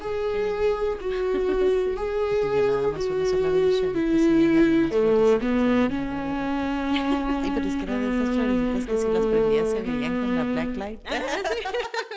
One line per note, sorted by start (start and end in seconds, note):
0.00 0.98 G#4
1.01 1.96 F#4
1.96 2.95 G#4
2.96 3.94 F#4
3.94 4.91 E4
4.91 5.40 A3
5.41 5.90 B3
5.90 7.86 C#4
7.87 8.85 B3
8.87 9.85 A3
9.85 10.83 B3